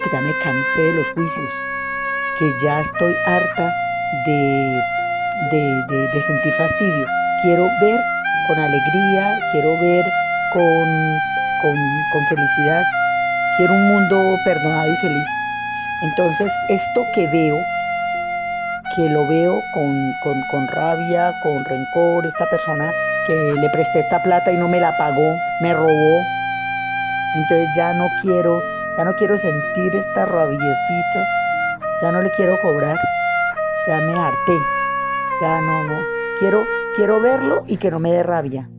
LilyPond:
\new Staff \with { instrumentName = "trumpet" } { \time 4/4 \tempo 4 = 51 c''4 cis''4. dis''8 f''4~ | f''4 dis''4 f''4 g''4 | f''4 g''4 gis''8 g''8 f''4 | fis''4 gis''4 f''2 |
fis''2. dis''4 | f''2 g''2 | dis''2 f''4 dis''4 | f''8 dis''8 cis''4 c''8 ais'4. | }